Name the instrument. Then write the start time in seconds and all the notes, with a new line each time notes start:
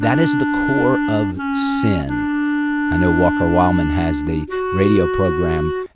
clarinet
0.00 D4
1.35 C#4
2.07 D4
4.48 F#4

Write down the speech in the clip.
that is the core of sin. I know Walker Wildmon has the radio program